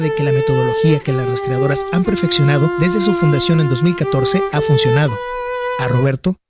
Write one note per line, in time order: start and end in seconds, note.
0.00 1.00 A4
1.06 2.04 G4
2.04 4.02 F4
4.02 4.52 G4
4.54 5.04 A4
5.07 6.05 B4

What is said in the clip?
de que la metodología que las rastreadoras han perfeccionado desde su fundación en 2014 ha funcionado. A Roberto